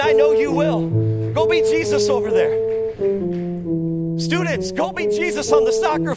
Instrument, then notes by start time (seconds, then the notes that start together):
tuba
0.02 A3
0.47 E3
0.90 A2
1.36 A3
1.82 G#3
2.27 A3
2.99 G3
3.20 F3
3.64 E3
4.54 F#3
4.97 G#3
5.47 A3
5.91 E3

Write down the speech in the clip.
I know you will. Go be Jesus over there. Students, go be Jesus on the soccer